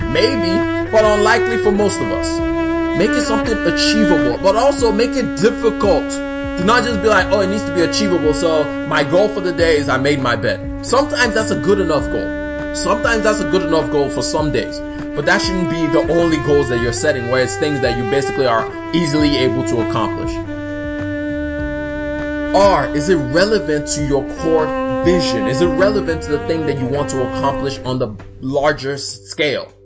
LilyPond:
\new Staff \with { instrumentName = "cello" } { \time 4/4 \tempo 4 = 69 e'4 fis'4 e'4. d'16 cis'16 | d'4 cis'2.~ | cis'1~ | cis'8 d'2.~ d'8~ |
d'4. e'4 f'4 g'8~ | g'4. e'2 d'8~ | d'1 | c'2 ais4 c'4 | }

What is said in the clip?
Maybe, but unlikely for most of us. Make it something achievable, but also make it difficult. Do not just be like, oh, it needs to be achievable. So my goal for the day is I made my bed. Sometimes that's a good enough goal. Sometimes that's a good enough goal for some days, but that shouldn't be the only goals that you're setting where it's things that you basically are easily able to accomplish. R, is it relevant to your core vision? Is it relevant to the thing that you want to accomplish on the larger scale?